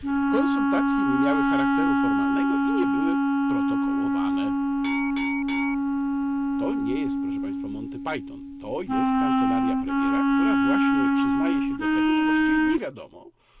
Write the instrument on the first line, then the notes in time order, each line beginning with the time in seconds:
clarinet
0.03 C#4
8.87 C4
9.85 C#4
11.79 D#4